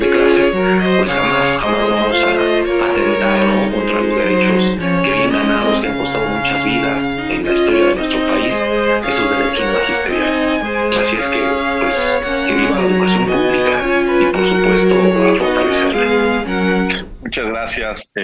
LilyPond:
<<
  \new Staff \with { instrumentName = "violin" } { \time 4/4 \tempo 4 = 113 cis''4. dis''8 f''4 dis''4 | f''8 dis''8 cis''2 c''4~ | c''4 cis''4 dis''4 f''4~ | f''2 dis''8 cis''8 dis''4~ |
dis''4 f''4 fis''4 gis''4~ | gis''4 f''2 fis''4 | ais''4 gis''2 fis''4 | cis''4 dis''4 f''4 fis''4 | }
  \new Staff \with { instrumentName = "violin" } { \time 4/4 gis'4 ais'8 c''8 cis''4 c''4~ | c''4 ais'2 gis'4~ | gis'1~ | gis'1 |
c''4 cis''2 dis''4 | c''4 cis''2.~ | cis''8 ais'8 dis''4 cis''8 b'8 ais'4~ | ais'8 gis'8 fis'4 gis'4 ais'4 | }
  \new Staff \with { instrumentName = "viola" } { \time 4/4 f'4 fis'4 gis'2 | f'2 dis'2~ | dis'4 cis'4. c'8 cis'4~ | cis'4. dis'8 f'4 dis'4 |
gis'2 ais'4 dis'4 | gis'2. cis'4 | fis'2 f'4 fis'4~ | fis'8 e'8 dis'8 cis'8 b4 cis'4 | }
  \new Staff \with { instrumentName = "cello" } { \time 4/4 cis'4 fis4 cis4 gis4 | a4 ais8 gis8 g4 gis4 | fis4 f8 cis8 gis4 cis4~ | cis2 cis'4 c'4 |
gis4 cis'4 ais4 c'4 | gis4 cis'4. b8 ais8 gis8 | fis4 b4 cis'4 fis4~ | fis4 b8 ais8 gis4 fis4 | }
>>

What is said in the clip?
de clases, pues jamás, jamás vamos a, atentar ¿no? contra los derechos que bien ganados, que han costado muchas vidas en la historia de nuestro país, esos derechos magisteriales. Así es que, pues, que viva la educación pública y, por supuesto, a fortalecerla. Muchas gracias,